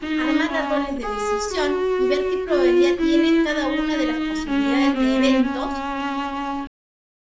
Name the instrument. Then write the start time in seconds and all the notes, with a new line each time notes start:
viola
0.02 D#4
0.48 C#4
1.02 G#4
1.50 F#4
2.48 F4
2.98 E4
3.47 D#4
4.46 C#4
4.94 C4
5.43 C#4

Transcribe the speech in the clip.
armar árboles de decisión y ver qué probabilidad tiene cada una de las posibilidades de eventos